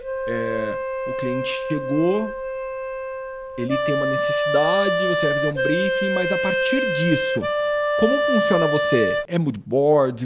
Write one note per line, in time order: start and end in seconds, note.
0.00 3.68 C5
3.68 5.53 D5
5.55 7.40 C5
7.41 9.25 D5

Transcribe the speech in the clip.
É, o cliente chegou, ele tem uma necessidade, você vai fazer um briefing, mas a partir disso, como funciona você? É mood board?